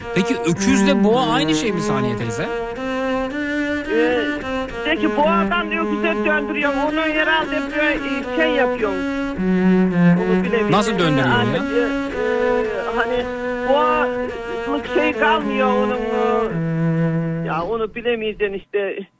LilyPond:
\new Staff \with { instrumentName = "cello" } { \time 4/4 \tempo 4 = 109 ais4 g4 dis4 gis4 | ais4 c'4 d'4 dis'8 d'8 | c'8 ais8 gis8 g8 gis2 | cis'8 dis'8 f'8 cis'8 dis'8 cis'8 b4 |
cis'4 fis4 f8 fis8 gis8 ais8 | c'8 gis8 cis'4 b4 ais4 | b2 ais4 b8 a8 | gis4 a4 e2 | }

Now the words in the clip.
Peki öküzle boğa aynı şey mi Saniye teyze? E, Zeki boğadan öküze döndürüyorsun. Onu herhalde böyle e, şey yapıyorsun. Onu bilemeyeceğim. Nasıl döndürüyorsun ya? Artık, e, e, hani boğalık şey kalmıyor onun. e, ya onu bilemeyeceksin işte.